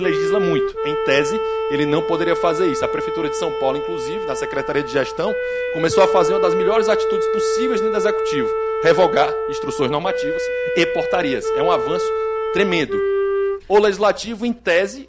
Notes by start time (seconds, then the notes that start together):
0.00 G4
0.73 A4
5.22 B4
5.89 A4
10.02 B4
11.41 A4
12.88 G4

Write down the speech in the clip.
legisla muito. Em tese, ele não poderia fazer isso. A Prefeitura de São Paulo, inclusive, na Secretaria de Gestão, começou a fazer uma das melhores atitudes possíveis dentro do executivo: revogar instruções normativas e portarias. É um avanço tremendo. O legislativo, em tese,